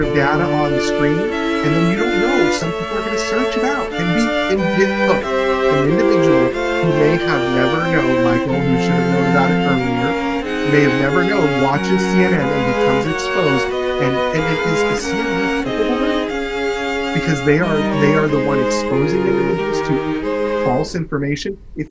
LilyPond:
<<
  \new Staff \with { instrumentName = "violin" } { \time 4/4 \tempo 4 = 92 d''2 e''4 f''4 | e''2 f''4 g''4 | e''4 c''4 f''8 g''4.~ | g''4 f''2. |
fis''4 f''4 fis''4 f''4 | fis''4 dis''4 f''4 fis''4 | dis''4 f''2 dis''8 cis''8 | c''4 ais'2 c''4 | }
  \new Staff \with { instrumentName = "violin" } { \time 4/4 a'2.~ a'8 b'8 | cis''2 d''4 b'4 | c''4 g'4 c''4 d''4 | c''4 a'2 ais'4 |
gis'2 ais'4 b'4 | cis''4 b'2 ais'4 | gis'2. ais'4 | gis'2 g'4 gis'4 | }
  \new Staff \with { instrumentName = "viola" } { \time 4/4 f'2 e'4 f'4 | a'2. b'4 | g'4 e'4 f'2 | e'4 c'2 cis'4 |
dis'4 cis'2 gis'4 | fis'2 gis'4 cis'4 | dis'4 cis'2 dis'4~ | dis'4 f'4 dis'2 | }
  \new Staff \with { instrumentName = "cello" } { \time 4/4 d4 d'4 cis'4 d'4 | a2 d'4 g4 | c'4 ais4 a4 ais4 | c'4 f2 ais4 |
c'4 cis'4 fis4 gis4 | ais4 b4 ais8 gis8 ais4 | c'4 cis'2 g4 | gis4 cis4 dis4 gis4 | }
>>